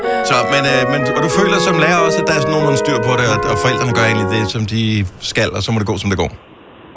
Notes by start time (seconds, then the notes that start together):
0.00 A#3 F#4 C#5 F#5
0.31 E5
0.66 B3 D#5
1.00 G#4 B4
1.13 A4
1.28 F3 G#4 C#5
1.95 G3 D#4 A#4 D#5
2.29 C#5
2.57 G#3 B4
3.25 C#3 F4 G#4
3.88 F#3 C#4 F#4 A#4